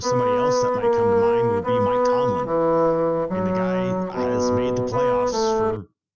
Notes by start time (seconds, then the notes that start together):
0.02 B3
0.80 A#3
1.63 B3
2.45 E3
3.29 F#3
4.12 B2
4.91 B3
5.31 A3